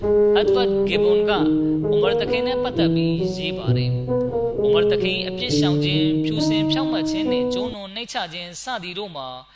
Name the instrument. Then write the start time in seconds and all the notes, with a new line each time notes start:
tuba
0.01 G#3
0.44 G3
0.92 G#3
1.36 D#3
1.83 G#3
2.02 A#3
2.26 B3
2.75 E3
3.18 F#3
3.66 B2
4.07 B3
4.31 A#3
4.57 G#3
4.99 F#3
5.49 D3
5.90 D#3
6.37 D#4
7.25 B3